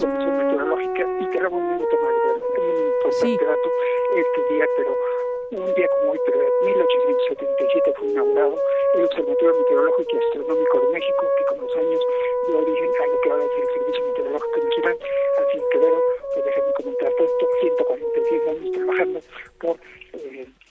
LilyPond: \new Staff \with { instrumentName = "horn" } { \time 4/4 \tempo 4 = 100 cis'4 fis'4. f'8 ais'4 | b'1~ | b'4~ b'16 cis''4 b'4.~ b'16~ | b'16 cis''4 gis'4 cis''4 b'8.~ |
b'8. ais'8 b'4 cis''4 b'8.~ | b'1 | ais'4 cis''4 b'4 cis''4 | b'2 ais'4 fis'4 | }